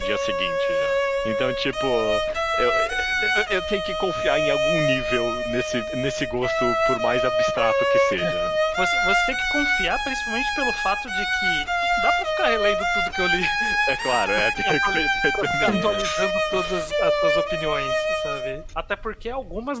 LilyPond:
\new Staff \with { instrumentName = "violin" } { \time 4/4 \tempo 4 = 103 cis''2. dis''4 | e''4 fis''4 dis''2~ | dis''2. e''4 | dis''4 cis''4 dis''4 f''4 |
fis''4 gis''2 fis''4 | f''4 dis''4 f''8 g''8 gis''4 | ais''8 gis''8 g''4. f''8 dis''4~ | dis''4 d''4 dis''2 | }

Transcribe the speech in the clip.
dia seguinte já. Então, tipo, eu, eu, eu, tenho que confiar em algum nível nesse, nesse gosto, por mais abstrato que seja. Você, você tem que confiar, principalmente pelo fato de que dá pra ficar relendo tudo que eu li. É claro, é. Tem que ficar atualizando todas as suas opiniões, sabe? Até porque algumas